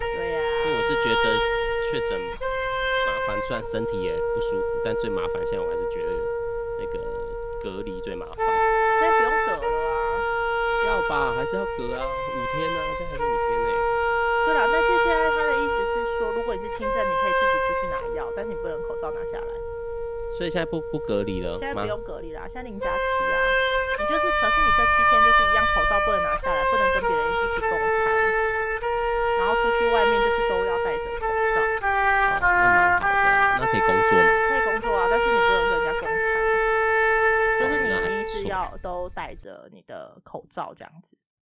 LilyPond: \new Staff \with { instrumentName = "oboe" } { \time 4/4 \tempo 4 = 50 ais'2 c''4 ais'4~ | ais'2. a'4 | ais'2 c''4 ais'4~ | ais'2 c''4 ais'4~ |
ais'2. c''4 | d''2 c''8 ais'8 a'4 | ais'2 a'8 g'8 f'8 g'8 | a'4 ais'4 a'2 | }